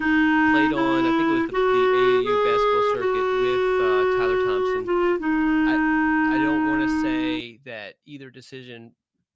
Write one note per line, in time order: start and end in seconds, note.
0.00 0.74 D#4
0.74 1.48 E4
1.52 2.23 F#4
2.23 2.97 G#4
2.98 4.83 F#4
4.84 5.19 F4
5.19 7.40 D#4